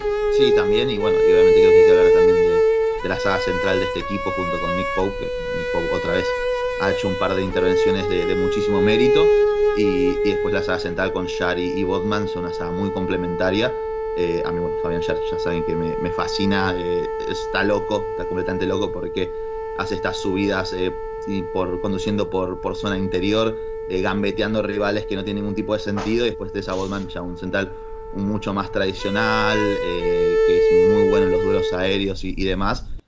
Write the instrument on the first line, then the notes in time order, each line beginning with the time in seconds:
viola
0.00 G#4
0.99 A4
2.99 B4
4.00 C#5
5.00 B4
7.50 A4
7.97 G#4
10.99 A4
28.99 B4
29.99 A4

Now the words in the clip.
Sí, también, y bueno, y obviamente creo que hay que hablar también de, la saga central de este equipo junto con Nick Pope, que Nick Pope otra vez ha hecho un par de intervenciones de, muchísimo mérito, y, después la saga central con Shari y Bodman son una saga muy complementaria eh, a mí, bueno, Fabián ya, ya saben que me, fascina, eh, está loco, está completamente loco porque hace estas subidas eh, por, conduciendo por, por zona interior, gambeteando rivales que no tienen ningún tipo de sentido, y después de esa Botman ya un central mucho más tradicional, que es muy bueno en los duelos aéreos y, demás,